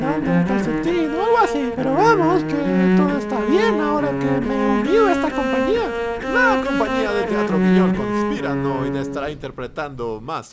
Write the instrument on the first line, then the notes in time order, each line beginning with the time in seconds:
cello
0.00 D#3
0.26 F3
0.46 G3
0.64 D#3
0.90 A#3
1.78 D#3
2.64 F#3
3.11 G#3
3.98 C#3
4.43 G#3
4.85 C#4
5.30 C4
5.77 A#3
6.22 C4
6.65 C#4
6.85 C4
7.05 A#3
7.28 G#3
7.49 F#3
7.96 G#3
8.36 C#3